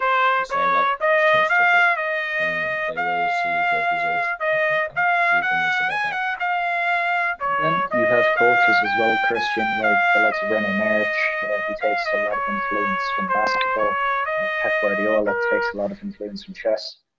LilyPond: \new Staff \with { instrumentName = "trumpet" } { \time 4/4 \tempo 4 = 122 c''4 cis''4 dis''4 f''4 | dis''2 f''2~ | f''4 dis''4 f''4 fis''4 | gis''8 fis''8 f''2 cis''4 |
dis''4 f''4 g''4 gis''8 g''8 | f''4 dis''2. | f''8 dis''8 cis''2 c''4 | cis''4 dis''2 ais'4 | }